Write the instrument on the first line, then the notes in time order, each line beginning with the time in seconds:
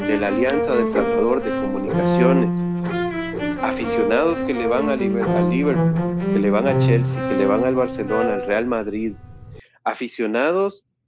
double bass
0.00 D4
0.24 C4
0.47 A#3
0.71 A3
0.98 A#3
1.41 C4
1.92 F3
2.90 F4
3.10 E4
3.39 D4
3.56 C4
3.83 A#3
4.30 C4
4.52 A#3
4.76 A3
4.97 G3
5.25 F3
5.73 E3
5.96 F3
6.20 G3
6.68 C3
7.14 C4
8.08 B3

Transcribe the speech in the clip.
de la Alianza del Salvador de Comunicaciones, aficionados que le van a, a Liverpool, que le van a Chelsea, que le van al Barcelona, al Real Madrid, aficionados